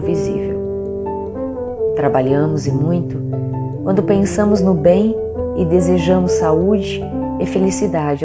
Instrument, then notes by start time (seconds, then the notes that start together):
tuba
0.00 G3
1.34 C4
1.54 B3
1.76 A3
2.19 G3
2.66 C3
3.76 D3
3.99 E3
4.22 F3
4.45 G3
4.89 A3
5.34 B3
5.79 C4
6.24 A3
6.65 G3
7.11 C4